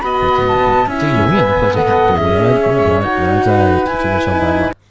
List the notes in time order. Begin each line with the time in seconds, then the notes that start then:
0.00 B3 F#4 D#5 B5
0.47 A5
0.86 C#4 E4 E5 G#5
1.29 B3 B4
1.73 A4 D#5 F#5
2.16 C#4 G#4 E5
2.60 C#5
3.02 D#4 F#4 F#5
3.45 B4
3.86 E4 G#5
4.31 D#4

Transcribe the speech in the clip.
或者怎么样。嗯嗯这个永远都会这样。对我原来永远原来原来在体制内上班嘛，